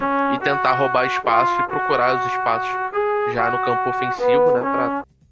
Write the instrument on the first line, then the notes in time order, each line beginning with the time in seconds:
trombone
0.00 C#4
0.40 F#4
1.27 F4
1.69 F#4
2.92 G#4
3.37 F#4
4.18 B3
4.62 C#4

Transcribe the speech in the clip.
e tentar roubar espaço e procurar os espaços já no campo ofensivo, né, para